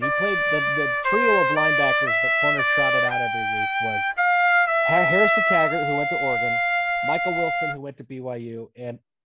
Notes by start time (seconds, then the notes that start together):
0.01 D5
1.04 C5
1.56 D5
2.06 E5
2.57 D5
3.10 G5
4.16 F5
4.67 E5
5.69 F5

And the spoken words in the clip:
He played the the trio of linebackers that corner trotted out every week was Ha- Harrison Taggart, who went to Oregon, Michael Wilson, who went to BYU, and